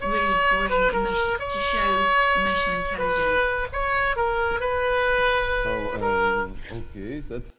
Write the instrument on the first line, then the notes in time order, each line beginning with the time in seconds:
oboe
0.00 C#5
0.69 B4
0.92 A#4
1.39 C#5
2.97 B4
3.72 C#5
4.16 A#4
4.60 B4
6.01 A#4